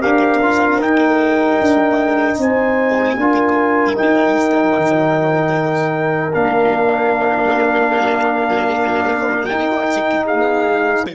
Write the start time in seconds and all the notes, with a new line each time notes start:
0.00 D4 G4 A#4 F5
0.42 F4
0.79 D#4 G5
1.61 D4
2.37 C4 C5 G#5
3.16 D4 F4 A#4
3.94 D#4 G5
4.76 D#3
6.32 A#3 D4 F5
9.45 D#4 G5
10.25 G#4 F5